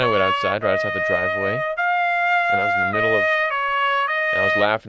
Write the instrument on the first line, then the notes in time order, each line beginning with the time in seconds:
trumpet
0.00 C#5
0.61 D#5
1.76 F5
2.93 D#5
3.50 C#5
4.07 D#5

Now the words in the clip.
I went outside, right outside the driveway. And I was in the middle of and I was laughing